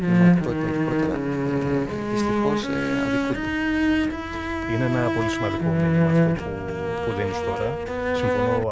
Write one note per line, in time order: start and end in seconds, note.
0.00 0.38 F3
0.39 1.13 D#3
1.13 1.88 C#3
1.88 2.62 G#3
2.62 3.34 C#4
3.34 4.09 D#4
4.10 5.60 E4
5.60 6.35 E3
6.39 7.86 A#3
7.86 8.61 B3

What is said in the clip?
πνευματικότητα ειδικότερα ε, δυστυχώς ε, αδικούνται. Είναι ένα πολύ σημαντικό μήνυμα αυτό που, που δίνεις τώρα. Συμφωνώ